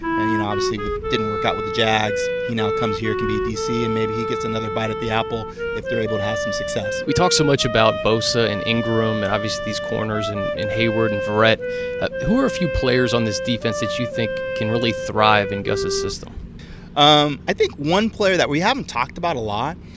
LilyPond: \new Staff \with { instrumentName = "clarinet" } { \time 4/4 \tempo 4 = 119 e'4 fis'8 gis'8 a'2 | b'4 a'4 fis'4 a'4~ | a'2. ais'8 c''8 | d''4. c''8 ais'4 dis''4 |
d''1 | e''8 d''8 c''2 b'4 | c''2. d''4 | c''2 b'4 g'4 | }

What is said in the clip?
And you know, obviously, with, didn't work out with the Jags. He now comes here, can be DC, and maybe he gets another bite at the apple if they're able to have some success. We talk so much about Bosa and Ingram and obviously these corners and, and Hayward and Verrett. Uh, who are a few players on this defense that you think can really thrive in Gus's system? Um, I think one player that we haven't talked about a lot